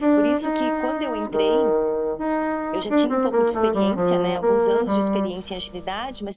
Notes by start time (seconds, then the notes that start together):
0.00 D4
0.41 D#4
1.32 D#3
2.18 D#4
2.89 D4
3.08 C4
3.31 A#3
3.53 A3
3.74 G3
3.95 F3
4.40 A#3
4.86 G3